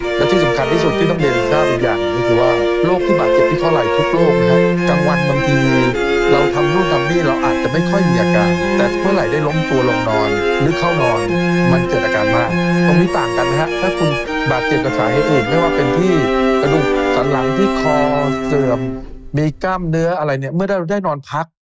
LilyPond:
<<
  \new Staff \with { instrumentName = "violin" } { \time 4/4 \tempo 4 = 101 d''4 dis''4 f''8 dis''8 d''4~ | d''4 c''4 cis''4 c''4 | gis''4 g''4 f''4 g''4~ | g''8 gis''2.~ gis''8 |
g''4 f''4 g''8 gis''16 ais''16 gis''4 | g''4 gis''4 ais''4 gis''8 ais''16 gis''16 | g''4 f''2 e''4 | f''16 g''16 f''8 e''2. | }
  \new Staff \with { instrumentName = "violin" } { \time 4/4 ais'2 c''4 ais'4~ | ais'4 c''4 ais'4 a'4 | c''4. ais'8 gis'4 cis''4 | c''1~ |
c''8 ais'8 gis'4 cis''4 c''4~ | c''2 cis''4 d''4 | ais'4 c''4 g'2~ | g'1 | }
  \new Staff \with { instrumentName = "viola" } { \time 4/4 f'4 g'4 f'2~ | f'1~ | f'4 e'4 f'2 | e'4 f'2. |
dis'4 f'2.~ | f'8 e'8 f'2. | dis'2 d'4 c'4 | d'4 c'2. | }
  \new Staff \with { instrumentName = "cello" } { \time 4/4 ais4 a8 g8 a4 ais4~ | ais4 a4 ais4 f4~ | f4 c'4 cis'8 c'8 ais4 | c'4 f4. g8 gis8 ais8 |
c'4 cis'8 c'8 ais4 f4 | c'4 f4 ais2 | dis'4 a4 b4 c'4 | b4 c'4 c2 | }
>>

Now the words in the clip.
และที่สำคัญที่สุดที่ต้องเรียนอีกทราบอีกอย่างหนึ่งก็คือว่าโรคที่บาดเจ็บที่ข้อไหล่ทุกโรคนะฮะกลางวันบางทีเราทำนู่นทำนี่เราอาจจะไม่ค่อยมีอาการ แต่เมื่อไหร่ได้ล้มตัวลงนอนหรือเข้านอนมันเกิดอาการมากตรงนี้ต่างกันนะฮะถ้าคุณบาดเจ็บจากสาเหตุอื่น ไม่ว่าเป็นที่กระดูกสันหลังที่คอเสื่อมมีกล้ามเนื้ออะไรเนี่ยเมื่อได้ได้นอนพัก